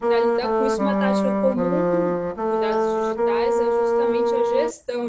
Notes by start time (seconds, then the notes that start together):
0.01 A#3
0.42 A3
0.77 G3
1.55 F3
2.36 A3
3.16 A#3